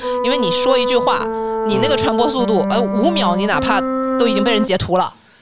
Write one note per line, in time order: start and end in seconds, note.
0.00 1.18 B3
1.18 2.35 A3
2.37 3.50 G3
3.50 4.68 C4